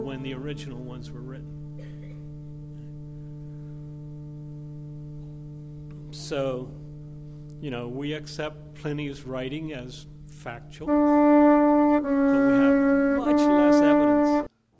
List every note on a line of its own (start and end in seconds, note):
0.00 10.80 D3
10.85 12.02 D4
12.02 13.22 C#4
13.23 14.43 D4